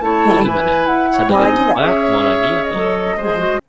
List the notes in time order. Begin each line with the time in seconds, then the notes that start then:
0.00 A3 E4 C#5 A5
0.43 E3 B4 G#5
0.86 E4 F#5
1.12 C#5
1.31 C4 D#4 D#5 G#5
1.74 C#4 G#4 C#5 E5
2.63 D#5
2.73 F#3 A4
3.16 G#3 G#4 C5
3.38 F#4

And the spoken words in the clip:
itu Mm-mm. gimana? Sadar Mau lagi lupa, mau lagi atau Mm-mm.